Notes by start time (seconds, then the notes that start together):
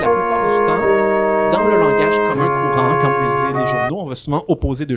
0.00 A#3 F4 A#4 C#5
0.41 G#3
0.80 G3 D#4
1.57 G#3 G#4 C5
2.33 C#3 F4 C#5
3.52 F#4 D#5